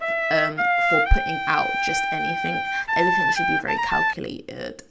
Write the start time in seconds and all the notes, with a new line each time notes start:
0.00 E5
0.57 F5
1.05 G5
2.87 A5
3.35 G5
3.67 A5
3.77 A#5
3.90 A5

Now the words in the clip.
um, for putting out just anything. Everything should be very calculated.